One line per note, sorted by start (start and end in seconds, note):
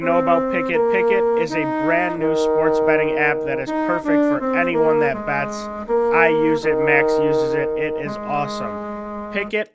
0.00 0.73 C4
0.73 1.46 A#3
1.49 2.18 D#4
2.18 3.64 D#3
3.66 4.02 D#4
4.03 4.39 D4
4.39 4.72 C4
4.72 5.09 A#3
5.13 5.86 G#3
5.87 6.60 A#3
6.61 8.04 D#3
8.04 9.51 G#3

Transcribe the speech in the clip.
know about Pikkit. Pikkit is a brand new sports betting app that is perfect for anyone that bets. I use it, Max uses it. It is awesome. Pikkit